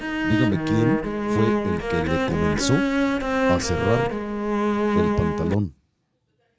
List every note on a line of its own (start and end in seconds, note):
0.00 0.51 D#4
0.53 1.03 D#3
1.03 1.79 G#3
1.79 2.05 A#3
2.07 2.31 C4
2.31 2.57 G#3
2.59 3.21 C#4
3.21 3.59 C4
3.61 4.10 A#3
4.10 5.51 G#3